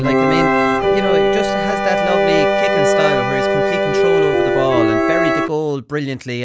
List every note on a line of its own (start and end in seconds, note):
0.00 0.78 C4
0.00 5.48 G4
0.00 0.81 C5
0.00 0.80 E5
0.80 3.92 G3
0.80 4.68 B4
0.80 4.70 D5
3.92 4.31 G4
4.32 4.71 F4
4.68 5.48 E4
4.68 5.46 C#5
4.68 5.48 E5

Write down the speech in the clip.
Like, I mean, you know, he just has that lovely kicking style where he's complete control over the ball and buried the goal brilliantly.